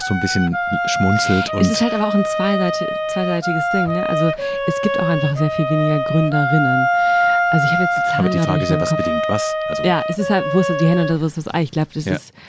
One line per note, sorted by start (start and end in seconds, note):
0.00 0.48 F#5
0.51 1.46 F5
1.46 3.40 D#5
3.40 3.86 F5
3.86 4.35 D#5
4.37 5.34 C#5
5.34 6.31 D#5
6.31 8.22 F5
8.22 10.16 D#5
10.18 11.15 C#5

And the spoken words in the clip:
so ein bisschen schmunzelt. Und es ist halt aber auch ein zweiseitiges Ding. Ne? Also es gibt auch einfach sehr viel weniger Gründerinnen. Also ich habe jetzt die Zahlen Aber die Frage ist ja, was bedingt was? Also ja, es ist halt, wo ist die Hände und wo ist das Ei? Ich glaube, das ja. ist